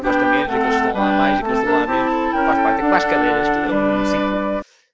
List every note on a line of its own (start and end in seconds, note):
0.00 0.46 B3
0.00 0.46 D4
0.00 0.47 G4
0.00 0.47 G5
0.46 0.92 A3
0.46 0.95 C4
0.46 0.94 A4
0.46 0.93 F#5
0.93 1.39 G3
0.93 1.42 D4
0.93 1.40 B4
0.93 1.42 G5
1.40 1.63 A3
1.40 1.63 C4
1.40 1.87 A4
1.40 2.32 A5
1.63 1.86 A#3
1.63 1.86 D4
1.86 2.32 C4
1.86 2.79 E4
1.86 2.10 G4
2.11 2.34 A4
2.32 2.79 C#4
2.32 2.55 A#4
2.32 2.78 G5
2.55 3.70 A4
2.78 3.25 D4
2.78 4.62 D4
2.78 3.70 F#5
3.25 3.70 D3
3.70 4.62 G3
3.70 4.62 B4
3.70 4.62 D5